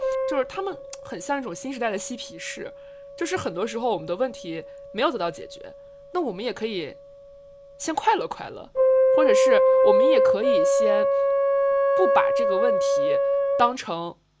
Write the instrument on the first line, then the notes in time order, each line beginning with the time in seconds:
horn
0.00 C5
0.41 C#5
8.75 C5
10.40 C#5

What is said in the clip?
就是他们。很像一种新时代的嬉皮士，就是很多时候我们的问题没有得到解决，那我们也可以先快乐快乐，或者是我们也可以先不把这个问题当成